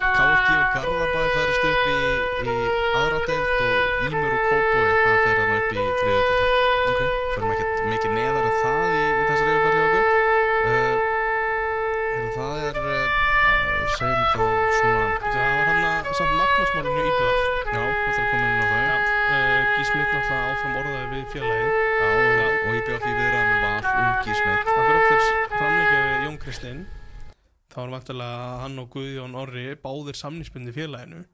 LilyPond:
\new Staff \with { instrumentName = "oboe" } { \time 4/4 \tempo 4 = 73 fis'4 b'2 ais'4 | b'4 a'2 b'4~ | b'4 a'2.~ | a'2.~ a'8 d''8~ |
d''4 e''8 a'4 gis'4 cis''8~ | cis''8 b'4 gis'2~ gis'8~ | gis'2 a'2 | gis'4 fis'8 gis'8 a'4 gis'4 | }